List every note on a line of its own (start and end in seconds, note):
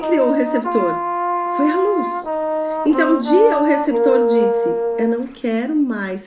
0.00 0.64 D#4
0.64 2.24 F4
2.24 2.89 D#4
2.92 3.24 C4
3.24 3.89 D4
3.89 5.19 A#3